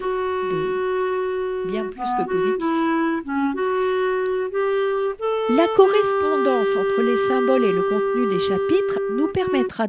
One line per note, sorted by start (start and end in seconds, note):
0.00 1.93 F#4
1.94 2.26 B3
2.26 2.57 F#4
2.57 3.22 E4
3.23 3.54 C#4
3.54 4.50 F#4
4.50 5.14 G4
5.18 5.80 A4
5.80 9.35 G4
9.36 9.68 F#4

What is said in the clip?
de bien plus que positif. La correspondance entre les symboles et le contenu des chapitres nous permettra